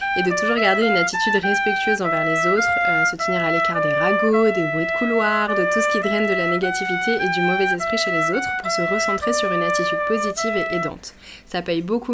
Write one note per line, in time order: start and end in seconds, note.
0.00 0.29 G5
0.29 0.56 D5
0.56 0.81 E5
0.81 1.10 F5
1.12 1.41 A5
1.42 2.00 G5
2.03 2.56 E5
2.56 3.14 F5
3.18 3.74 E5
3.74 4.31 D5
4.32 5.47 E5
5.47 6.02 D5
6.02 6.60 E5
6.62 7.19 F#5
7.19 7.76 G5
7.79 8.33 E5
8.33 8.62 F#5
8.63 9.21 E5
9.21 10.36 D5
10.36 10.94 E5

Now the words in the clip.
et de toujours garder une attitude respectueuse envers les autres, euh, se tenir à l'écart des ragots, des bruits de couloir, de tout ce qui draine de la négativité et du mauvais esprit chez les autres pour se recentrer sur une attitude positive et aidante. Ça paye beaucoup